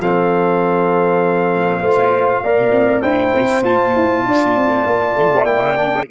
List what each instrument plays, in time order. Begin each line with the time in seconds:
0.00 tuba F3, trombone C4, horn A4, trumpet F5
1.80 tuba A3, trombone F4, horn C5
2.43 tuba A#3, trombone A#4, horn D5
2.71 tuba C4
3.02 tuba D4, trombone E4, horn C5, trumpet G5
3.34 tuba C4
3.63 tuba F4, trombone F4, trumpet A5
3.95 tuba E4
4.26 tuba D4, horn D5
4.55 tuba C4
4.86 tuba A#3
5.15 tuba A3
5.43 tuba A#3, trombone E4, trumpet G5
5.76 trombone D4